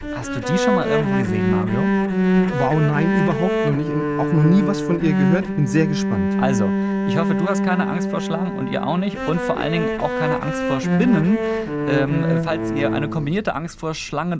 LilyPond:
\new Staff \with { instrumentName = "cello" } { \time 4/4 \tempo 4 = 144 d'8 cis'8 b4 a8 g8 fis4 | g4 fis4 b8 a8 g4 | a4 d2. | fis4 g2.~ |
g1~ | g2 c'8 b8 a4 | b4 c'4 f8 g8 a4 | d4 e4 a,2 | }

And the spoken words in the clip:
Hast du die schon mal irgendwo gesehen, Mario? Wow, nein, überhaupt noch nicht. Auch noch nie was von ihr gehört. Ich bin sehr gespannt. Also, ich hoffe, du hast keine Angst vor Schlangen und ihr auch nicht. Und vor allen Dingen auch keine Angst vor Spinnen. Ähm, falls ihr eine kombinierte Angst vor Schlangen